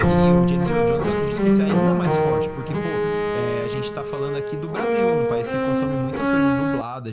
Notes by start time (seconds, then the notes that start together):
0.01 F3
0.65 A#3
1.03 G#3
1.36 G3
1.73 F3
2.05 D#3
2.72 G#3
4.78 A#3
5.45 C4
6.16 C#4